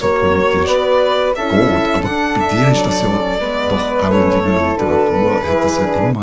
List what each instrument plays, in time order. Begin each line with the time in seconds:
0.00 bassoon A#3, horn F#4, violin C#5, flute C#5
0.64 bassoon B3, flute B4, violin D5
1.35 bassoon C#4, horn E4, flute A4, violin E5
2.01 horn D4, bassoon D4, violin F#5
2.39 violin E5
2.73 bassoon F#3, violin D5
3.05 horn C#4
3.39 bassoon G#3, horn B3, flute B4
4.07 bassoon A3, horn C#4, violin C#5
4.43 horn E4, flute A4
4.75 bassoon D3, horn F#4, violin B4
5.08 horn B3
5.43 bassoon E3, horn E4, flute G#4
5.80 horn D4